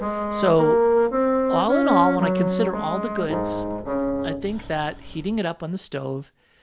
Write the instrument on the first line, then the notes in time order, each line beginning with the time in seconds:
bassoon
0.00 G#3
0.57 A#3
1.10 C4
1.68 C#4
2.19 F#3
2.71 G#3
3.29 G#2
3.84 C#3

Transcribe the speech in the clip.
So, all in all, when I consider all the goods, I think that heating it up on the stove